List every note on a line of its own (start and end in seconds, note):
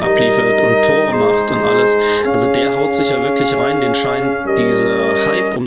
0.00 1.13 G3
0.00 2.22 D#4
0.00 1.10 A#4
0.00 1.12 D#5
1.10 2.24 G#3
1.10 4.43 G#4
1.10 2.23 C5
2.24 4.44 C#4
2.24 5.56 C#4
2.24 4.46 F5
4.44 5.55 G3
4.44 5.56 A#4
4.44 5.56 D#5